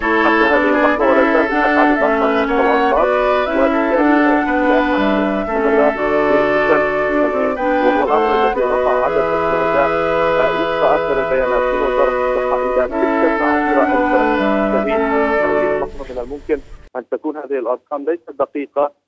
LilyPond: <<
  \new Staff \with { instrumentName = "flute" } { \time 4/4 \tempo 4 = 121 cis''4 d''4 e''4 fis''4 | e''4 fis''4 d''4 e''4 | fis''2 e''2 | d''2.~ d''16 g''8.~ |
g''16 fis''4 dis''4 e''4.~ e''16~ | e''2. dis''4~ | dis''2 e''4 fis''4~ | fis''4 e''4. d''4. | }
  \new Staff \with { instrumentName = "oboe" } { \time 4/4 a'4. gis'8 a'2~ | a'8 b'8 cis''4 b'4. a'8~ | a'4 b'2 a'4~ | a'2.~ a'16 b'8.~ |
b'16 c''4 b'2~ b'8.~ | b'1~ | b'2 a'2 | b'2 a'2 | }
  \new Staff \with { instrumentName = "clarinet" } { \time 4/4 e'4 d'4 e'4 d'4 | cis'2 fis'4 e'4 | d'2. cis'4 | fis'2.~ fis'16 d'8.~ |
d'16 a'4 fis'4 gis'4.~ gis'16~ | gis'2. fis'4~ | fis'2 e'4 d'4~ | d'2 cis'4 fis'4 | }
  \new Staff \with { instrumentName = "bassoon" } { \time 4/4 a4 b4 cis'4 d'4 | a4 ais4 b4 cis'4 | d'4 b4 g4 a4 | d2~ d16 d'8 c'8 b8.~ |
b16 a4 b4 e4.~ e16~ | e2. b4~ | b2 cis'4 d'8 cis'8 | b8 a8 g4 a4 d4 | }
>>